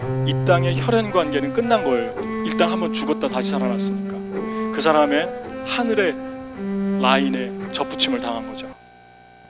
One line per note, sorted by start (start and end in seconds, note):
0.00 1.08 C3
1.08 1.62 C4
1.62 2.17 B3
2.19 3.27 A3
3.27 4.36 G3
4.37 4.91 A3
4.91 5.45 B3
5.46 6.55 C4
6.55 7.64 G3
7.66 8.73 C4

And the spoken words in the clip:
이 땅의 혈연 관계는 끝난 거예요. 일단 한번 죽었다 다시 살아났으니까. 그 사람의 하늘의 라인에 접붙임을 당한 거죠.